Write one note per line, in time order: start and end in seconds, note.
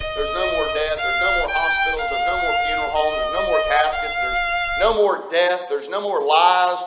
0.00 0.96 D#5
0.97 1.46 F5
1.47 1.96 G5
1.97 2.95 F5
2.95 3.91 D#5
3.91 4.90 F5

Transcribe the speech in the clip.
there's no more death, there's no more hospitals, there's no more funeral homes, there's no more caskets, there's no more death, there's no more lies.